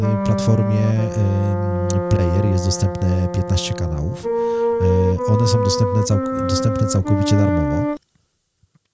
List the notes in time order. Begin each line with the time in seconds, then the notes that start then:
0.00 G3
0.95 F3
4.22 A#3
5.15 B3
6.07 C4
7.03 D4